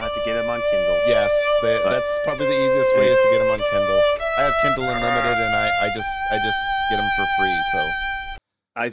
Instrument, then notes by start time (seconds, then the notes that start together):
violin
0.00 D5
2.38 C5
3.58 D5
4.18 E5
4.79 F5
5.97 G5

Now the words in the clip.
have to get him on Kindle. Yes, they, that's probably the easiest I way mean- is to get them on Kindle. I have Kindle Unlimited, and I, I just I just get them for free. So I've